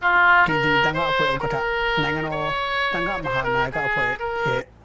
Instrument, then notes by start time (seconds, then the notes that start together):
oboe
0.01 F4
0.47 A#4
0.93 C5
1.40 A#4
2.30 C#5
3.23 C5
3.43 A#4
3.72 G#4
4.19 A#4